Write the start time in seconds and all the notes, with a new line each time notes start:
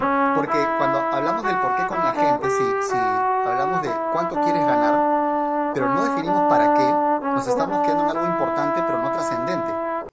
0.00 C#4
0.47 E4
1.43 F#4
1.92 E4
2.15 D4
2.42 G4
2.89 F#4
3.85 E4
4.33 D4
5.78 C#4
6.25 D4
7.21 C#4
7.45 B3
7.55 C#4
7.68 D4
8.14 E4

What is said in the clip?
porque cuando hablamos del por qué con la gente, si, si hablamos de cuánto quieres ganar, pero no definimos para qué, nos estamos quedando en algo importante pero no trascendente.